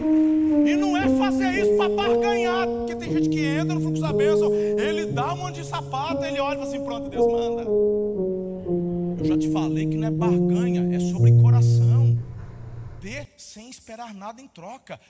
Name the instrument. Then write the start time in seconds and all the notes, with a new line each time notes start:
tuba
0.00 D#4
0.49 D4
1.02 C4
1.56 G#3
2.03 A#3
3.06 D#3
4.08 G#3
5.09 C#3
6.09 C#4
7.15 A#3
7.64 G#3
8.15 F#3
8.66 F3
9.19 D#3
10.19 F3
11.17 A#2